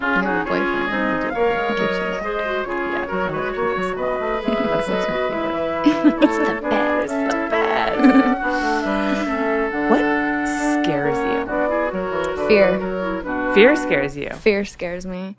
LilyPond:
<<
  \new Staff \with { instrumentName = "flute" } { \time 4/4 \tempo 4 = 136 gis'4 cis''4 dis''4 f''4 | dis''2 cis''2~ | cis''4 dis''4 e''4 dis''4 | e''2 cis''4 d''4 |
e''2 fis''2 | e''2 fis''2~ | fis''2 d''4 cis''4 | d''4 cis''4 b'2 | }
  \new Staff \with { instrumentName = "oboe" } { \time 4/4 f'8 fis'8 gis'2 cis''4~ | cis''4 c''4 gis'4 ais'8 b'8 | cis''4 b'2.~ | b'2 a'4 gis'4 |
a'4 cis''4 d''4 fis'4 | b'4 a'2.~ | a'4 cis''4 fis'8 gis'8 ais'4 | b'4 ais'4 fis'2 | }
  \new Staff \with { instrumentName = "clarinet" } { \time 4/4 cis'8 dis'8 f'4 dis'4 ais'4~ | ais'4 gis'8 fis'8 f'4 fis'4~ | fis'2 gis'4 a'8 fis'8 | e'2. d'4 |
cis'8 e'8 a'2 d'4~ | d'4 cis'4 d'2~ | d'4 cis'4 d'8 e'8 fis'4~ | fis'4. e'8 d'2 | }
  \new Staff \with { instrumentName = "bassoon" } { \time 4/4 cis4 cis'4 c'4 ais8 gis8 | fis4 gis4 cis4 fis8 gis8 | ais8 fis8 b8 a8 gis8 e8 fis8 b8 | gis8 e4. a4 b4 |
cis'4 a4 d'8 cis'8 b8 a8 | g4 a4 d2 | d'4 ais4 b4 fis8 e8 | d8 e8 fis4 b,2 | }
>>